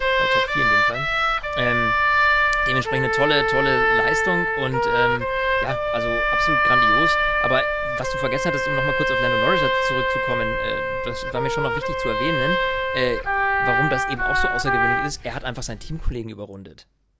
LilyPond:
\new Staff \with { instrumentName = "oboe" } { \time 4/4 \tempo 4 = 127 c''4 d''4 e''4 d''4~ | d''2 a'2~ | a'2 ais'4 c''4 | d''1~ |
d''4 c''2.~ | c''1 | ais'4 c''2. | g'2 fis'4 g'4 | }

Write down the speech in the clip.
äh, Top 4 in dem Fall. Ähm, Dementsprechend eine tolle, tolle Leistung und ähm, ja, also absolut grandios. Aber was du vergessen hattest, um nochmal kurz auf Lando Norris zurückzukommen, äh, das war mir schon noch wichtig zu erwähnen, äh, warum das eben auch so außergewöhnlich ist. Er hat einfach seinen Teamkollegen überrundet.